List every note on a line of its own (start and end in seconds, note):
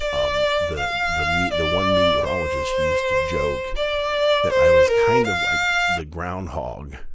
0.00 0.74 D5
0.76 1.50 F5
1.50 2.24 D5
2.24 3.74 C5
3.75 4.50 D5
4.50 4.87 C5
4.87 5.24 A#4
5.24 5.99 F5